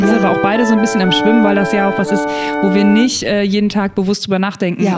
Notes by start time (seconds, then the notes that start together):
0.00 E4 G4 B4 G5
0.50 C#4 E4 A4 A5
0.77 G5
1.02 D4 F#5
1.54 C#4 E4 G5
2.05 D4 F#5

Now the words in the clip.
Wir Ja. sind aber auch beide so ein bisschen am Schwimmen, weil das ja auch was ist, wo wir nicht äh, jeden Tag bewusst drüber nachdenken, Ja.